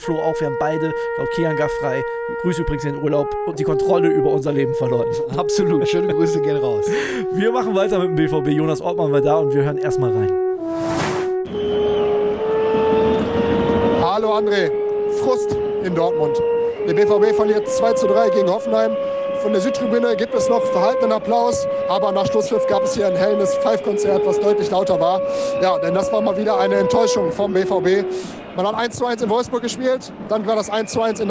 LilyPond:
\new Staff \with { instrumentName = "horn" } { \time 4/4 \tempo 4 = 68 ais'2.~ ais'8 gis'8 | g'4 ais'4 gis'2 | fis'2 gis'4 fis'4 | e'8 fis'8 gis'4 a'4 ais'4 |
gis'2 ais'4 gis'4 | c''4 cis''2 c''4 | cis''4. c''8 cis''4 gis'4 | cis''2 b'4 fis'4 | }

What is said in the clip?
Flo auch. Wir haben beide laut Kianga frei. Grüße übrigens in den Urlaub und die Kontrolle über unser Leben verloren. Absolut. Schöne Grüße gehen raus. Wir machen weiter mit dem BVB. Jonas Ortmann war da und wir hören erstmal rein. Hallo André. Frust in Dortmund. Der BVB verliert 2 zu 3 gegen Hoffenheim. Von der Südtribüne gibt es noch verhaltenen Applaus, aber nach Schlusspfiff gab es hier ein hellendes Pfeifkonzert, was deutlich lauter war. Ja, denn das war mal wieder eine Enttäuschung vom BVB. Man hat 1 zu 1 in Wolfsburg gespielt, dann war das 1 zu 1 in